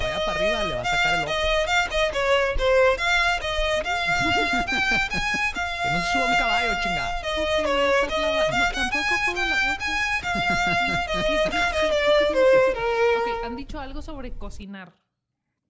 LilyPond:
\new Staff \with { instrumentName = "violin" } { \time 4/4 \tempo 4 = 141 dis''2 f''4 dis''4 | f''8 dis''8 cis''4 c''4 f''4 | dis''4 f''2 g''4 | gis''4 f''2.~ |
f''4 dis''4 cis''4 dis''4 | f''8 fis''8 gis''4 g''4 gis''4 | f''2 dis''4 f''8 dis''8 | d''4 c''4 ais'2 | }